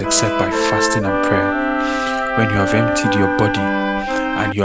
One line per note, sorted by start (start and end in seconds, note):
0.00 0.50 G#3
0.00 1.01 E4
0.00 0.50 B4
0.00 0.52 E5
0.50 1.00 A3
0.50 1.00 A4
0.50 1.01 C5
1.01 1.52 B3
1.01 2.03 D4
1.01 3.55 G4
1.01 1.51 D5
1.51 3.01 C4
1.51 2.52 E5
2.04 2.54 C4
2.54 4.06 D4
2.54 3.04 D5
3.01 3.52 B3
3.01 4.52 G5
3.54 4.05 G3
3.54 4.05 B4
4.06 4.52 C4
4.06 4.52 D#4
4.06 4.52 C5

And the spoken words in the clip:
except by fasting and prayer. When you have emptied your body and you